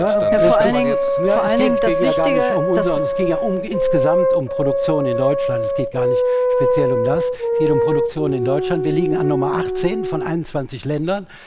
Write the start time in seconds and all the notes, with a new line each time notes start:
0.00 D#5
0.72 C#5
3.71 C5
4.46 C#5
5.93 B4
7.39 A#4
8.16 F#4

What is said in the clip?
Ja, dann ja, vor allen Dingen, ja, vor allen Dingen das Wichtige... Um unser, es ging ja um, insgesamt um Produktion in Deutschland. Es geht gar nicht nicht speziell um das. Es geht um Produktion in Deutschland. Wir liegen an Nummer 18 von 21 Ländern.